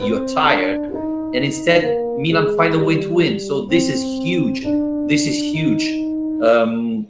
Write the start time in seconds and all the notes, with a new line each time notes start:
0.00 C4
0.46 D4
0.94 D#4
1.82 A#3
2.30 G#3
2.75 G3
3.69 C4
4.64 D4
5.53 D#4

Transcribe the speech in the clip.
you're tired, and instead Milan find a way to win. So this is huge. This is huge. Um,